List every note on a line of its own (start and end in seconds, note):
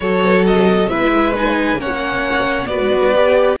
0.00 0.89 F#3
0.00 0.89 F#4
0.00 0.90 A4
0.00 0.44 C#5
0.46 0.88 D#5
0.88 1.75 G#3
0.88 1.34 E4
0.88 1.79 B4
0.88 1.33 E5
1.35 1.78 D#4
1.35 1.81 G#5
1.75 2.64 A#3
1.75 2.68 C#4
1.75 2.69 C#5
1.75 2.66 F#5
2.66 3.56 B3
2.66 3.13 F#4
2.66 3.56 B4
2.66 3.56 D5
3.14 3.56 G4